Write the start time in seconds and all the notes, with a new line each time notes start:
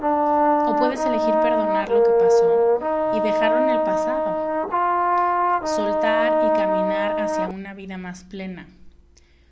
0.00 D4
0.95 D#4
1.86 A#3
2.80 D#4
4.71 F4
5.62 D#4